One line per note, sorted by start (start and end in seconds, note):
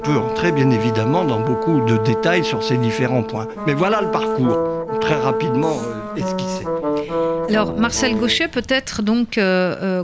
0.00 3.53 A3
3.55 3.95 G#3
3.95 4.39 A3
4.41 4.85 E3
4.86 5.74 A3
5.75 6.18 G#3
6.18 6.62 F#3
6.63 6.80 E3
6.80 7.02 D3
7.07 7.49 E3
7.49 7.93 E2
7.93 8.37 A2